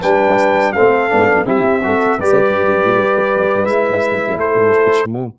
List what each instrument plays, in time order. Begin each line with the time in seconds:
0.00 tuba G3, trombone D4, horn B4, trumpet G5
0.72 tuba A3, trombone C4, horn A4, trumpet F5
1.09 tuba B3, trombone D4
1.45 tuba C4, trombone E4, horn G4, trumpet E5
1.82 trombone F#4, horn A4
2.19 tuba G3, trombone G4, horn B4, trumpet D5
3.64 tuba G#3, trombone E4, trumpet E5
4.36 tuba A3, horn A4, trumpet C5